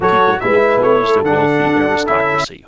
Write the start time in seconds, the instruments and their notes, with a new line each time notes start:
0.00 tuba F#3, trombone F#4, horn A4, trumpet C#5
0.39 tuba G#3, trombone E4, horn B4, trumpet E5
0.82 tuba A3, trumpet C#5
1.03 horn A4
1.22 tuba D3, trombone D4, trumpet F#5
1.65 tuba D4
2.06 tuba C#4, trombone E4, trumpet E5